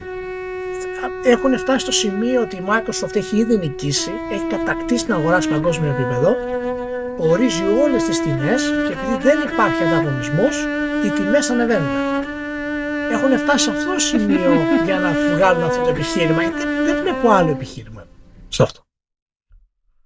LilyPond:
\new Staff \with { instrumentName = "cello" } { \time 4/4 \tempo 4 = 109 fis'1~ | fis'2.~ fis'16 e'8.~ | e'4~ e'16 dis'4 b4.~ b16~ | b4~ b16 e'2 d'8.~ |
d'16 c'8 d'8 e'4 d'4.~ d'16~ | d'4~ d'16 cis'4 d'4.~ d'16~ | d'2 e'4 d'4 | b4 e'4 d'4 c'4 | }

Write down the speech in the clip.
έχουν φτάσει στο σημείο ότι η Microsoft έχει ήδη νικήσει, έχει κατακτήσει την αγορά σε παγκόσμιο επίπεδο, ορίζει όλες τις τιμές και επειδή δεν υπάρχει ανταγωνισμός, οι τιμές ανεβαίνουν. Έχουν φτάσει σε αυτό το σημείο για να βγάλουν αυτό το επιχείρημα, γιατί δεν βλέπω άλλο επιχείρημα εγώ σε αυτό.